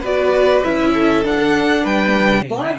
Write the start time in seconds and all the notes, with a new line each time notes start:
0.00 B3 F#4 B4 D5
0.64 C#4 E4 E5
0.93 A4
1.23 D4 F#5
1.83 G3 B4 G5